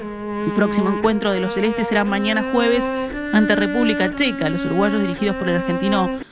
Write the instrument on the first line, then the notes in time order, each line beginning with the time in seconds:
cello
0.00 G#3
1.05 A#3
2.06 C4
3.12 D4
4.12 C#4
5.17 C4